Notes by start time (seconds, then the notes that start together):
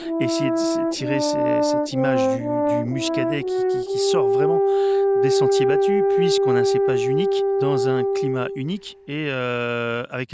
0.00 E4
0.97 D4
1.90 C4
2.38 D4
2.90 E4
3.38 F#4
3.85 G4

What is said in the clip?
essayer de tirer cette image du, du muscadet qui, qui, qui, sort vraiment des sentiers battus, puisqu'on a un cépage unique dans un climat unique et euh, avec